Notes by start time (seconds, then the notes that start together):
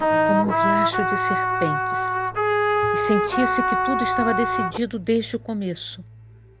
0.00 D#4
0.49 E4
0.92 F#4
2.35 G#4
3.31 F#4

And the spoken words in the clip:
como um riacho de serpentes e sentia-se que tudo estava decidido desde o começo.